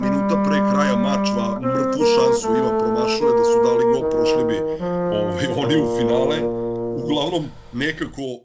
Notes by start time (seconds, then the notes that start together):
0.00 G3
1.61 C4
1.98 A#3
2.42 A3
3.19 A#3
3.99 D#3
4.79 F3
5.59 A#2